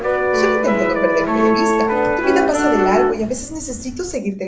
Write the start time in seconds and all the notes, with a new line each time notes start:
0.00 B3 F#4 B4 D5
0.32 A3
0.63 G#3 E4 E5
0.94 D5
1.26 A3 A4 C#5
1.88 B3 D4 B4
2.21 C#4 E4 G4
2.51 D4 F#4 A4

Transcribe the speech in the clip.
Solo intento no perderte de vista. Tu vida pasa de largo y a veces necesito seguirte